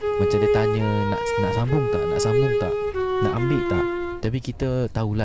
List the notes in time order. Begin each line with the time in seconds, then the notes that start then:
0.00 G#4
0.80 A#4
1.67 G#4
2.94 F#4
3.36 F4